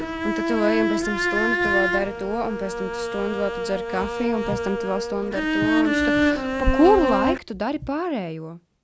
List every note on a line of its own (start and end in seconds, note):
0.00 1.02 E4
1.02 2.01 F4
2.01 5.32 A#3
5.34 5.85 D#4
5.85 6.35 D4
6.35 7.37 C4